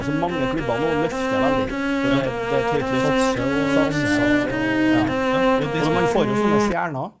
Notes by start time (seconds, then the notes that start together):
0.00 C#4
0.29 C4
0.58 A#3
1.11 C4
1.70 C#4
2.24 A#3
2.80 C4
3.37 C#4
3.91 D4
4.50 D#4
5.07 C4
5.62 A#3
6.15 G#3